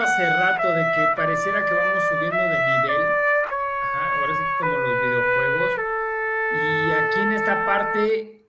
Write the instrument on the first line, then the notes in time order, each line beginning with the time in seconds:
trumpet
0.00 F#5
0.58 E5
1.16 D5
2.31 E5
2.88 D5
3.49 C#5
4.62 B4
5.77 A4